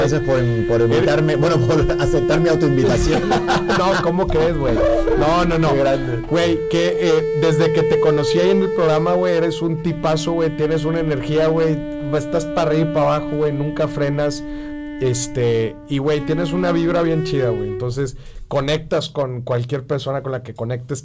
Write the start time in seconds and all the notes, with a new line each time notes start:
0.00 F4
4.51 E4
6.27 A4
9.87 D4
16.13 C#4
17.01 F#4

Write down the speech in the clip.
gracias por, por invitarme, bueno, por aceptar mi autoinvitación. No, ¿cómo crees, güey? No, no, no. Qué grande. Güey, que eh, desde que te conocí ahí en el programa, güey, eres un tipazo, güey, tienes una energía, güey, estás para arriba y para abajo, güey, nunca frenas. Este, y güey, tienes una vibra bien chida, güey. Entonces, conectas con cualquier persona con la que conectes.